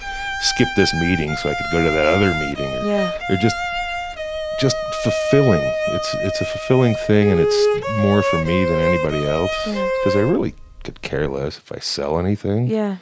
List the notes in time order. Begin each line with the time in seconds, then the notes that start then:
0.00 G5
1.26 F5
2.55 D#5
3.20 F5
4.16 D#5
7.19 G#4
7.82 C#5
8.44 C5
9.08 D#5
9.73 C5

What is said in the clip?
skip this meeting so I could go to that other meeting or Yeah. or just just fulfilling. It's it's a fulfilling thing and it's more for me than anybody else Yeah. because I really could care less if I sell anything, Yeah.